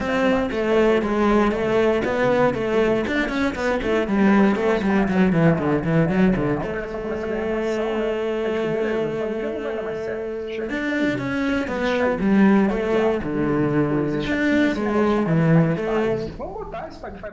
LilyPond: \new Staff \with { instrumentName = "cello" } { \time 4/4 \tempo 4 = 118 c'4 a4 gis4 a4 | b4 a4 d'8 cis'8 b8 a8 | g4 a8 g8 fis8 e8 d8 e8 | fis8 d8 a2.~ |
a1~ | a4 d'4 cis'4 b4 | g4 a4 d2 | d'4 gis4 e4 a4 | }